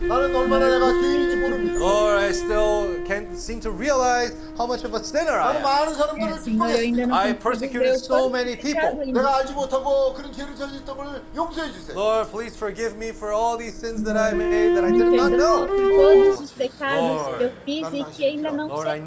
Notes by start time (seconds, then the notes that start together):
0.01 F4
3.39 D#4
14.31 F4
15.68 G4